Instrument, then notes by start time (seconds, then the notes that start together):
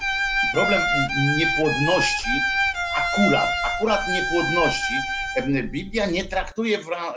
violin
0.00 G5
0.54 F5
1.08 G5
1.64 G#5
2.23 G5
2.74 F5
3.87 G5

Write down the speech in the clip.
problem niepłodności, akurat, akurat niepłodności Biblia nie traktuje w,